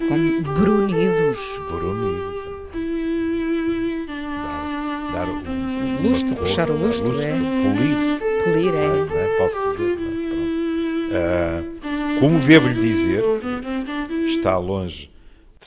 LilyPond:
\new Staff \with { instrumentName = "viola" } { \time 4/4 \tempo 4 = 132 e'4 g'4 a'4 g'4~ | g'2 e'2~ | e'4 d'2. | c'2 ais2 |
c'4 d'4 a'4 g'4 | a'4 g'8 f'8 e'2~ | e'2 d'4 c'8 d'8 | e'4 a8 b8 c'8 d'8 e'4 | }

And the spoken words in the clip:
como brunidos. Brunidos, é. Dar, dar o lustro, cor, puxar o lustro, é. polir. Polir, é. Não é? Não é? Pode-se dizer, não é? Pronto. Uh, Como devo-lhe dizer, eh, está longe de